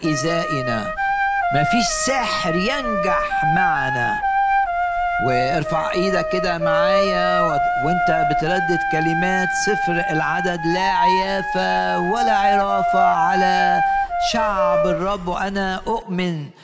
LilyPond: \new Staff \with { instrumentName = "flute" } { \time 4/4 \tempo 4 = 128 dis''2 g''4 f''4 | dis''2 d''4 g''4 | gis''4 g''4 f''2 | dis''2 d''4 dis''4 |
f''2 g''2~ | g''2~ g''8 gis''8 ais''4 | gis''2 g''4 f''4 | g''2 f''8 dis''8 d''4 | }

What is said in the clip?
إيذائنا. مفيش سحر ينجح معنا. وارفع إيدك كده معايا و... وانت بتردد كلمات سفر العدد لا عيافة ولا عرافة على شعب الرب وأنا أؤمن